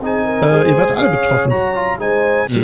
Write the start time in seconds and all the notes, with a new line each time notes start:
0.00 C4 D#4 G#4 G#5
0.25 A#4
0.50 G#3 G#4 C5
0.97 C#4 C#5 F5
1.49 F#3 F#4 A#5
1.74 F4
1.98 G#3 D#4 C5 G#5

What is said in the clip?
Äh, ihr werdet alle betroffen. Es Mhm.